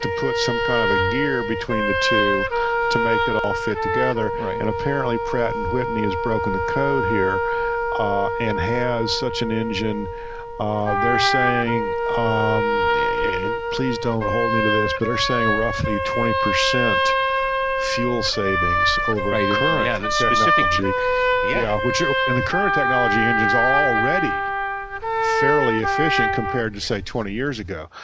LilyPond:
\new Staff \with { instrumentName = "oboe" } { \time 4/4 \tempo 4 = 72 ais'2 c''4 ais'4~ | ais'8 a'8 ais'2.~ | ais'1~ | ais'4 g'4 ais'2~ |
ais'4 c''4 cis''4 c''4~ | c''2 d''4 c''4 | d''4 b'4 c''4 g'4~ | g'2 a'4 g'4 | }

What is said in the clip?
to put some kind of a gear between the two to make it all fit together. Right. And apparently, Pratt and Whitney has broken the code here uh, and has such an engine. Uh, they're saying, um, and please don't hold me to this, but they're saying roughly 20% fuel savings over Right, current yeah, the specific- technology. Yeah. which are, and the current technology engines are already fairly efficient compared to say 20 years ago.